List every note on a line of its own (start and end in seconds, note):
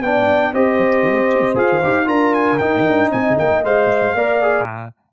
0.00 0.52 B3
0.00 0.54 D4
0.00 0.53 D5
0.00 0.53 G5
0.52 1.55 C4
0.52 1.54 G4
0.52 2.06 C5
0.52 1.57 D#5
1.54 1.81 F4
1.54 1.80 G#4
1.54 2.08 F5
1.83 2.07 D#4
1.83 2.05 G4
2.05 2.59 D4
2.05 2.57 F4
2.05 3.09 A#4
2.05 2.33 A#5
2.33 2.58 G#5
2.58 2.85 D#4
2.58 3.64 D#4
2.58 3.09 G5
2.85 3.10 D4
3.10 3.36 C4
3.10 4.15 D#5
3.10 3.37 G#5
3.38 3.64 A#3
3.38 3.64 G5
3.64 4.14 G#3
3.64 4.15 C5
3.64 4.65 F5
4.14 4.65 A#3
4.14 4.42 A#4
4.14 4.65 D5
4.42 4.65 G#4